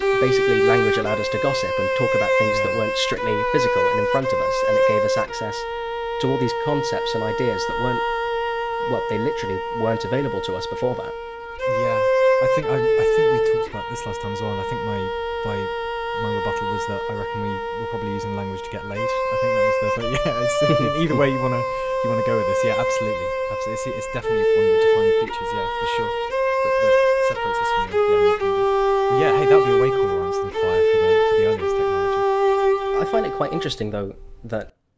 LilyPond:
\new Staff \with { instrumentName = "violin" } { \time 4/4 \tempo 4 = 57 g'4 c''2 b'4 | c''4 ais'2.~ | ais'2. c''4 | a'4 ais'2.~ |
ais'2 c''4 d''4 | c''2. a'4 | ais'4 c''4 ais'8 gis'8 g'4~ | g'4 a'4 g'2 | }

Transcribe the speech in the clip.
basically language allowed us to gossip and talk about things that weren't strictly physical and in front of us, and it gave us access to all these concepts and ideas that weren't well, they literally weren't available to us before that. Yeah, I think I I think we talked about this last time as well, and I think my by my rebuttal was that I reckon we were probably using language to get laid. I think that was the. But yeah, it's, in either way you wanna you wanna go with this. Yeah, absolutely, absolutely. It's, it's definitely one of the defining features. Yeah, for sure. That, that separates us from the, the animal kingdom. Well, yeah, hey, that'd be a way cooler answer than fire for the for the earliest technology. I find it quite interesting, though, that